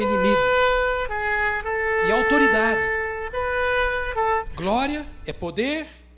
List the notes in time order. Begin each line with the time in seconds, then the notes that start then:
0.00 B4
1.09 G#4
1.63 A4
3.33 B4
4.15 A4